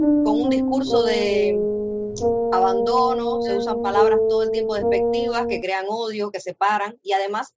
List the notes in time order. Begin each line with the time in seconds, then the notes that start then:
0.00 D4
0.43 C4
0.89 A#3
1.28 G#3
2.20 A#3
3.92 A3
4.81 A#3